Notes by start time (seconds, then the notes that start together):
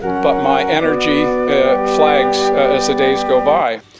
0.00 F#3 C#4 A#4 F#5
0.78 B3 F#4 D5
1.60 G3 G4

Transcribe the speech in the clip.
but my energy uh, flags uh, as the days go by.